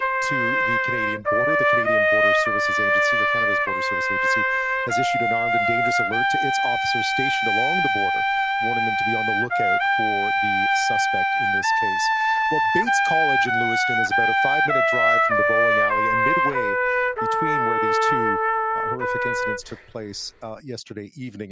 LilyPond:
\new Staff \with { instrumentName = "trumpet" } { \time 4/4 \tempo 4 = 98 c''2 d''4 dis''4 | d''2 c''2 | f''2 g''2~ | g''2.~ g''8 f''8 |
g''2. a''4~ | a''4 g''4 fis''4 g''4 | e''4 d''4 c''4 b'4 | a'2. b'4 | }